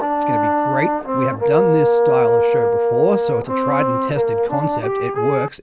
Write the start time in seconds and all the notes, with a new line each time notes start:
0.00 D4
1.04 C4
1.38 A#3
3.45 C4
4.13 A#3
4.48 D4
4.82 G4
5.15 G#4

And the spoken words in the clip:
It's going to be great. We have done this style of show before, so it's a tried and tested concept. It works.